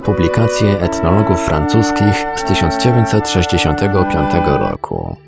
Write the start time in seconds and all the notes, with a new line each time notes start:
0.00 B3 F#4 B4 D5
0.77 C#4 E4 A4 E5
1.57 D4 F#5
2.37 A3 C#4 G5
3.15 D4 F#5
3.93 G3 B4 G5